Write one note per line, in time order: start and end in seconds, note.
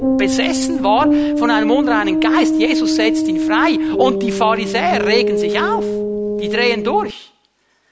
0.00 0.98 C4
1.01 1.98 D4
1.98 3.92 D#4
3.92 4.89 G3
4.89 7.10 G#3